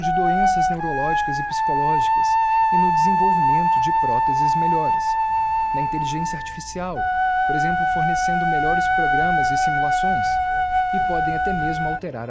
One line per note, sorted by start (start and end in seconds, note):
0.00 0.75 F#5
0.77 1.50 G#5
1.50 6.93 A5
6.93 11.99 F#5